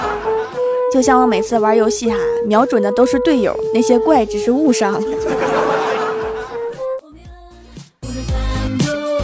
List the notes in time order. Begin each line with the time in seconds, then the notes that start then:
0.00 G#4
0.23 A4
0.54 B4
0.99 A4
1.49 G#4
2.01 A#4
2.53 B4
3.51 A4
4.25 G#4
4.50 A4
6.50 A#4
6.77 C5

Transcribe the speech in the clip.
就像我每次玩游戏哈，瞄准的都是队友，那些怪只是误伤。